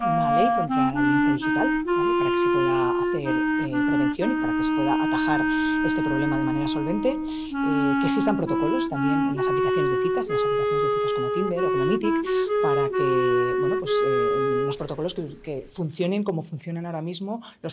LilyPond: \new Staff \with { instrumentName = "clarinet" } { \time 4/4 \tempo 4 = 130 ais4. c'8 d'4 dis'4 | f'2. dis'4 | d'4 dis'2.~ | dis'1~ |
dis'16 cis'2 e'4 cis'8.~ | cis'16 fis'2 gis'4.~ gis'16~ | gis'4 fis'4 e'8 fis'8 gis'4 | fis'2 gis'2 | }